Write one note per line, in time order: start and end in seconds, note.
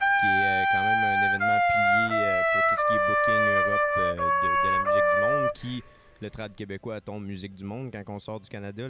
0.00 1.39 G5
1.39 2.09 F5
2.10 2.77 E5
2.77 4.16 D5
4.17 4.85 C#5
4.85 5.55 D5